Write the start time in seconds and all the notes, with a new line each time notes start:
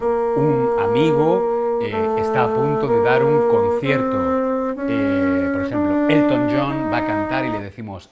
0.00 A#3
1.91 A3
2.86 A#3
3.84 C4
4.75 C#4
5.71 D4
6.67 D#4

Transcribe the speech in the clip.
un amigo eh, está a punto de dar un concierto. Eh, por ejemplo, Elton John va a cantar y le decimos,